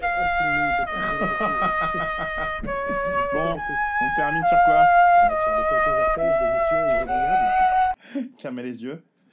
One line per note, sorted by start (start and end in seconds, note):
0.01 0.86 F5
0.86 2.62 D#5
2.66 3.54 C#5
3.55 4.42 G#5
4.42 5.28 F5
5.28 6.16 D#5
6.17 7.05 E5
7.05 7.94 F#5